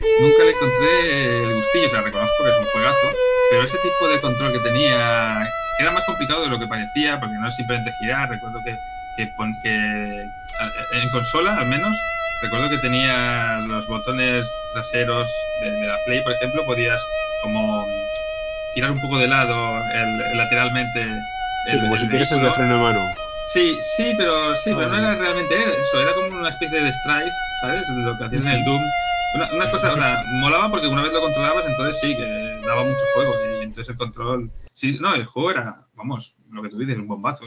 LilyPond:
\new Staff \with { instrumentName = "violin" } { \time 4/4 \tempo 4 = 57 a'8 b'8 cis''4 d''8 cis''8 b'8 cis''8 | d''4 e''4 fis''2~ | fis''2 e''2~ | e''4 dis''2.~ |
dis''2 f''2 | fis''4 f''4 dis''2 | cis''4 fis''2 f''4 | dis''8 f''16 fis''16 dis''2 cis''4 | }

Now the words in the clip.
nunca le encontré el gustillo. O sea, reconozco que es un juegazo, pero ese tipo de control que tenía, que era más complicado de lo que parecía, porque no es simplemente girar. Recuerdo que, que, en consola, al menos, recuerdo que tenía los botones traseros de, la Play, por ejemplo, podías como tirar un poco de lado el, lateralmente. El, como si tienes el de freno de mano. Sí, sí, pero sí, pero no era realmente eso, era como una especie de strife, ¿sabes? Lo que hacías en el Doom. Una, cosa, o sea, molaba porque una vez lo controlabas, entonces sí, que daba mucho juego. Y entonces el control. Sí, no, el juego era, vamos, lo que tú dices, un bombazo.